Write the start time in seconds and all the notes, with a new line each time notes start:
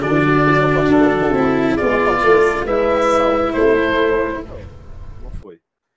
0.00 D3 D4 F#4 D5
0.87 D4 A4
1.32 C4 E4
1.73 F4 G#4 D5
1.81 B3
2.22 A3 A4
2.65 G#3 E4 B4 E5
3.53 A3 A4 C5